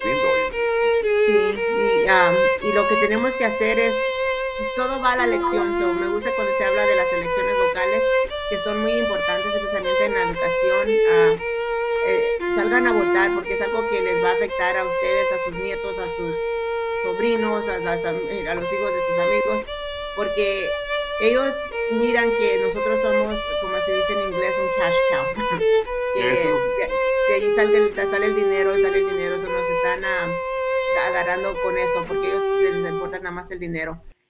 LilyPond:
\new Staff \with { instrumentName = "violin" } { \time 4/4 \tempo 4 = 58 c''8 ais'8 gis'8 ais'8 c''8 cis''8 c''4~ | c''4 f'4 c''4 b'8 c''8 | d''4. c''16 ais'16 c''8 a'8 ais'4 | f'4 ais'4 c''4 ais'4~ |
ais'2 c''4 d''4~ | d''4 ais'4 c''8 d''4 c''8~ | c''8 b'16 a'16 b'4 c''8 gis'8 g'4~ | g'8 b'8 c''4. b'8 g'4 | }